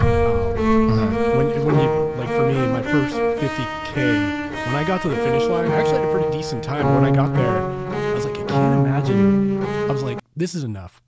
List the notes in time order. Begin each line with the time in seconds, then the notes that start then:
0.00 A#3
0.56 A3
1.11 A#3
1.73 D#3
2.25 A#3
2.55 C4
2.85 D4
3.12 A#3
3.37 D#4
3.95 D4
4.53 D#4
5.13 A#3
5.67 D#3
6.81 C#3
7.35 F#3
7.92 G#3
8.50 C#3
9.06 G3
9.64 G#3